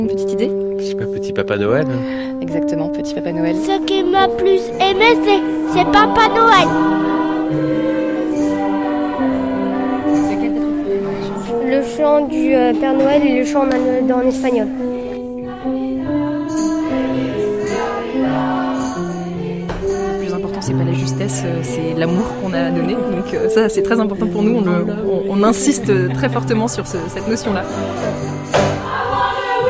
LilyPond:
\new Staff \with { instrumentName = "tuba" } { \time 4/4 \tempo 4 = 72 g2 c'4 d'4 | dis'4 ais4 dis'4 d'4 | dis'2 d'4 c'4 | d'4 g8. ais4 dis'4 d'16~ |
d'8. c'4 b4 c'8 d'8 dis'16~ | dis'16 c'8 gis8 ais8 c'4 f4 g16~ | g8. c4~ c16 b4 c'8 b8 | a8 g8 f4 g4 c4 | }